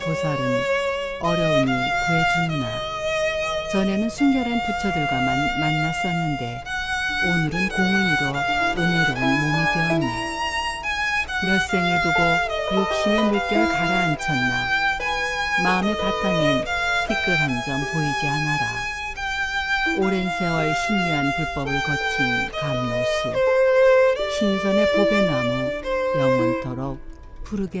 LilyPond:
\new Staff \with { instrumentName = "violin" } { \time 4/4 \tempo 4 = 72 cis''4. dis''8 f''4 dis''4~ | dis''4 f''2. | fis''4 gis''16 fis''8. f''8 fis''8 gis''4 | ais''4 gis''8 fis''8 f''4 dis''4 |
f''4 g''4 gis''4 dis''4 | f''8 g''8 gis''2 g''4 | f''2 g''4 dis''4 | c''4 d''2 c''4 | }